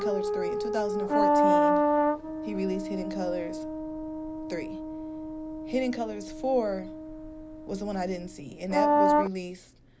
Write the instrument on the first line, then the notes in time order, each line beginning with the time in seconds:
trombone
0.00 G#4
1.09 D4
2.16 D#4
8.71 D4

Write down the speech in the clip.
Colors three in 2014. He released Hidden Colors three. Hidden Colors four was the one I didn't see, and that was released